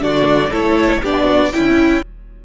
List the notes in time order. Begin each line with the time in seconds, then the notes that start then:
0.00 D3 D4 F#4 D5
0.50 A3 E4 A4 C#5
1.02 B3 D4 G4 D5
1.23 F#4
1.52 C#4 E4 G5